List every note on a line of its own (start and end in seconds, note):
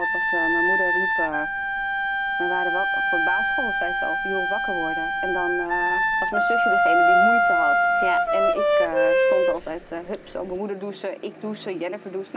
0.00 1.29 A5
1.31 5.66 G5
5.68 6.32 A5
6.32 8.25 F5
8.25 8.55 E5
8.55 8.87 D5
8.92 9.56 C5